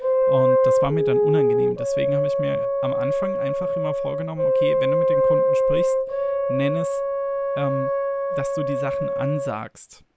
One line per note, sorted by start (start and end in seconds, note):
0.00 0.87 C5
0.87 1.74 G#4
1.76 4.36 C#5
4.36 6.08 C5
6.08 9.56 C#5